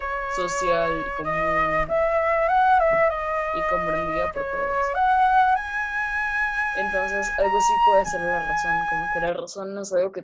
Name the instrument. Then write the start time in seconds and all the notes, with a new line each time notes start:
flute
0.00 C#5
1.24 D#5
1.88 E5
2.48 F#5
2.79 E5
3.09 D#5
4.34 C#5
4.94 F#5
5.55 G#5
7.41 A#5
8.04 G#5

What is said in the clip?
social y común y comprendida por todos. Entonces, algo sí puede ser la razón, como que la razón no es algo que